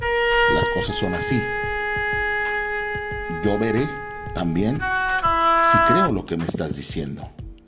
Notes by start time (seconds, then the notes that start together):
0.01 A#4
0.88 G#4
4.79 F#4
5.22 E4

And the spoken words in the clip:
las cosas son así. Yo veré también si creo lo que me estás diciendo